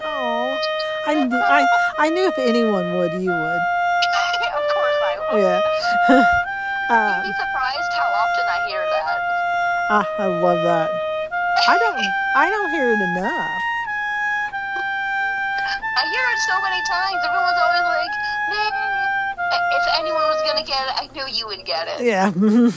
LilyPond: \new Staff \with { instrumentName = "clarinet" } { \time 4/4 \tempo 4 = 93 dis''2 f''4 dis''4~ | dis''4 f''2 d''4 | dis''4 f''4 g''2 | f''4. dis''8 f''4. dis''8~ |
dis''4. f''4 g''4 gis''8~ | gis''8 ais''4 gis''4 g''4.~ | g''8 a''2 f''4. | gis''4 g''4 f''4 dis''4 | }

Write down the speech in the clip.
Oh, I, I, I knew if anyone would, you would. of course I would. Yeah. You'd be surprised how often I hear that. Ah, I love that. I don't, I don't hear it enough. I hear it so many times. Everyone's always like, "Man, if, if anyone was gonna get it, I knew you would get it." Yeah.